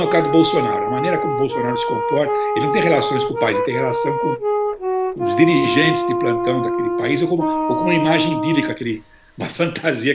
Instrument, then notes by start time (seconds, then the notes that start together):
saxophone
0.00 G#4
1.48 A#4
2.21 G#4
3.31 A#4
3.50 B4
3.68 A#4
4.38 G#4
4.77 F#4
5.14 F4
7.34 D#4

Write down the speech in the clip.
é o caso do Bolsonaro, a maneira como Bolsonaro se comporta, ele não tem relações com o país, ele tem relação com, com os dirigentes de plantão daquele país, ou com, ou com uma imagem idílica, aquele, uma fantasia